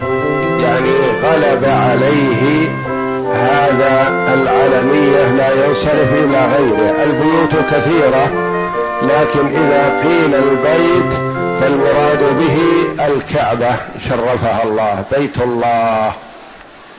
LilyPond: <<
  \new Staff \with { instrumentName = "trumpet" } { \time 4/4 \tempo 4 = 148 e''2 d''2 | c''1 | d''4 e''4 f''4 d''4~ | d''2~ d''8 dis''4 f''8 |
g''16 gis''16 g''8 dis''8 ais''4 g''4 f''8 | dis''8 d''8 dis''8 d''2 f''8~ | f''4. e''2~ e''8 | f''4 d''2 c''4 | }
  \new Staff \with { instrumentName = "horn" } { \time 4/4 g'2 a'4 g'8 f'8 | e'2. g'4~ | g'2 a'4 g'4~ | g'4. b'4 c''4 ais'8~ |
ais'2~ ais'8 dis''8 d''8 c''8 | ais'8 a'4 ais'2 g'8~ | g'1 | a'4 f'4 ais'2 | }
  \new Staff \with { instrumentName = "trombone" } { \time 4/4 c'2. b4 | g2. e'4 | d'4 c'2 b4~ | b4. g'2 f'8~ |
f'8 dis'4. f'8 g'4 c'8~ | c'8 f'2. d'8~ | d'4. c'2~ c'8~ | c'4 ais8 c'8 d'4 g'4 | }
  \new Staff \with { instrumentName = "tuba" } { \time 4/4 c8 d8 e4 f4 g4 | c2. c'4 | b4 c'4 f4 g4~ | g2~ g8 c'4 d'8~ |
d'8 dis'4. d'8 c'8 ais8 a8 | g8 f4 ais2 b8~ | b4. c'4. c4 | f4 ais8 a8 g8 f8 dis4 | }
>>